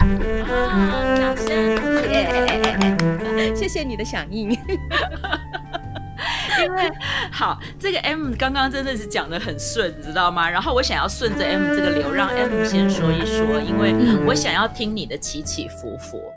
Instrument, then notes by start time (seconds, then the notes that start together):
cello
0.00 G3
0.22 A3
0.47 B3
0.70 G3
0.91 C4
1.37 A3
1.81 D4
2.06 C#4
2.26 B3
2.51 A3
2.75 G3
2.96 E3
3.18 A3
3.61 D3
11.34 D4
12.05 C#4
12.28 B3
12.50 A3
12.70 G3
12.99 E3
13.20 A3
13.65 A2
14.07 D3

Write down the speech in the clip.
啊！掌声，耶、yeah！谢谢你的响应。因 为 好，这个 M 刚刚真的是讲的很顺，你知道吗？然后我想要顺着 M 这个流，让 M 先说一说，因为 我想要听你的起起伏伏。